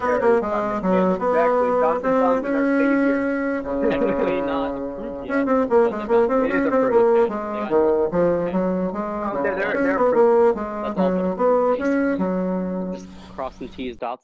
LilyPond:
\new Staff \with { instrumentName = "bassoon" } { \time 4/4 \tempo 4 = 148 b8 ais8 gis4 fis4 b4~ | b4 c'4 cis'2~ | cis'4 cis2.~ | cis4 cis'8 c'8 ais8 gis8 ais8 c'8 |
cis'8 c'8 ais4 gis4 dis4 | f4 fis4 gis4 cis4 | cis'8 b8 ais4 gis4 fis4 | b4 cis'4 fis2 | }